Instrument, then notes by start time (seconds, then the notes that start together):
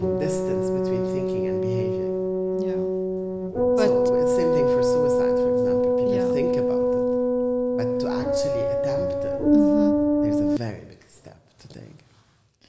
tuba
0.00 F#3
3.55 B3
8.21 C#4
9.42 D4